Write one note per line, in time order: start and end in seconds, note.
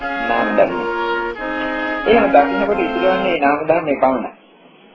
0.00 0.30 C#4
0.00 0.34 C#4
0.00 0.66 G#4
0.00 0.31 F5
0.32 0.68 C4
0.32 0.67 D#4
0.32 0.66 D#5
0.67 1.36 A#3
0.67 1.34 F4
0.67 1.34 A#4
0.67 1.34 C#5
1.34 2.01 C4
1.34 2.01 D#4
1.34 2.35 G#4
1.34 2.04 D#5
2.01 2.68 C#4
2.01 2.69 C#4
2.01 3.36 F5
2.35 2.69 A#4
2.69 3.36 A3
2.69 3.36 C4
2.69 3.36 C5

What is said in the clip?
නාම ධර්මය එහෙම දකින්නකොට ඉතිරවන්නේ නාම ධර්මයේ පමණයි.